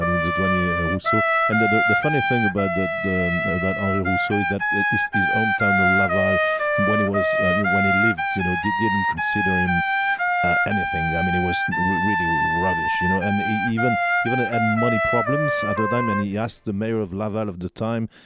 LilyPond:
\new Staff \with { instrumentName = "trumpet" } { \time 4/4 \tempo 4 = 118 d''2 e''4 f''4 | g''4 e''2. | f''8 g''8 gis''4 g''4 f''4 | dis''4 d''4 dis''4 f''4 |
g''8 gis''8 ais''4 gis''4 g''4 | f''4 g''2 a''4~ | a''2 g''4 f''4 | g''8 f''8 e''4 d''4 c''4 | }